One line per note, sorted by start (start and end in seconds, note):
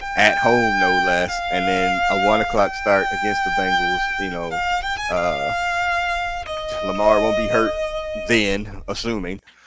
0.00 1.28 G5
1.28 2.57 F5
2.58 4.50 G5
4.50 4.82 F5
4.82 4.97 G5
4.97 5.13 G#5
5.16 6.45 F5
6.46 8.39 D#5